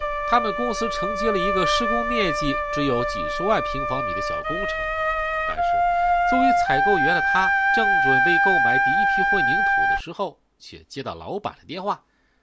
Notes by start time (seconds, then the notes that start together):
0.00 D5
4.43 D#5
5.56 F5
6.65 G5